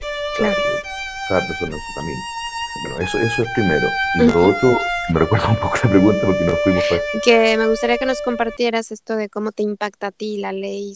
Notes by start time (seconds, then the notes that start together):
0.02 D5
0.83 G5
1.71 A#5
3.00 G#5
3.44 G5
4.27 F5
5.15 D5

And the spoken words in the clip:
Claro. Cada persona en su camino. Bueno, eso, eso es primero. Y lo otro, si me recuerda un poco la pregunta, porque nos fuimos para... Que me gustaría que nos compartieras esto de cómo te impacta a ti la ley